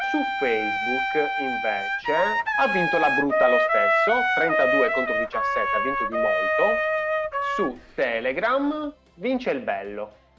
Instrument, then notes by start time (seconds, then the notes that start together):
trumpet
0.00 G5
2.03 A#5
2.45 G#5
3.29 D#5
3.68 E5
4.08 F#5
4.49 D#5
4.88 E5
5.06 D#5
5.32 C#5
6.11 D#5
7.31 C#5